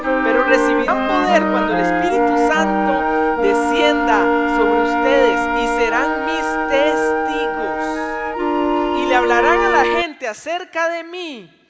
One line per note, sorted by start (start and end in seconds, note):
0.00 0.44 C4
0.00 0.42 D#4
0.00 0.85 G4
0.00 0.86 C5
0.43 0.85 A#3
0.43 0.85 D4
0.85 1.26 G#3
0.85 1.07 C4
0.85 1.27 C5
0.85 1.69 D#5
1.07 1.28 D4
1.26 1.67 G3
1.26 2.11 D#4
1.26 1.70 A#4
1.69 2.09 F3
1.69 2.12 G#4
1.69 2.52 F5
2.09 2.51 A#3
2.09 2.53 D4
2.09 9.20 A#4
2.53 2.94 G3
2.53 3.37 D#4
2.53 3.36 G5
2.94 3.35 D#3
3.35 5.85 A#3
3.35 5.87 D4
3.35 5.86 F5
5.85 6.69 D#4
5.85 8.36 D#4
5.85 7.94 G5
6.70 7.53 D#3
7.55 8.38 D#4
7.94 8.32 G#5
8.32 9.21 D4
8.32 10.02 F4
8.32 9.99 A#5
9.20 10.02 A#3
9.20 10.02 D5